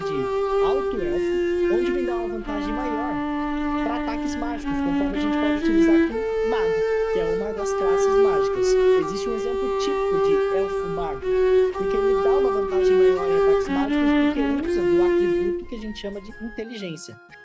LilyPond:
\new Staff \with { instrumentName = "viola" } { \time 4/4 \tempo 4 = 123 g'2 f'2~ | f'4 d'2.~ | d'4. cis'4 d'4 e'8~ | e'8 a'2. g'8~ |
g'4. fis'4 g'4.~ | g'2. fis'4 | g'2 fis'4 g'4 | cis'8 d'4 cis'8 f'2 | }